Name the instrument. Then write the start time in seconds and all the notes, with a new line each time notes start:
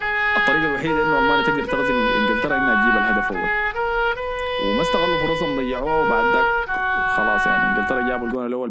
oboe
0.00 G#4
0.85 A#4
1.67 B4
2.48 F#4
3.33 G#4
3.74 A#4
4.15 B4
5.85 A#4
6.67 F#4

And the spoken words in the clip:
الطريقة الوحيدة إنه ألمانيا تقدر تغزي من إنجلترا إنها تجيب الهدف أول. وما استغلوا فرصهم ضيعوها وبعد ذاك خلاص يعني إنجلترا جابوا الجون الأول.